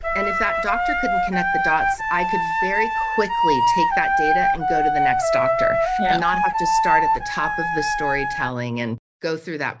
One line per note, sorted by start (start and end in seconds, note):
0.02 0.65 E5
0.65 1.30 F5
1.31 1.97 G5
1.98 3.28 A5
3.28 3.90 A#5
3.90 4.56 G5
4.58 5.21 F#5
5.21 5.85 E5
5.85 6.17 F#5
6.19 6.52 G#5
6.52 7.18 A5
7.19 8.50 G#5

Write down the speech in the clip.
And if that doctor couldn't connect the dots, I could very quickly take that data and go to the next doctor yeah. and not have to start at the top of the storytelling and go through that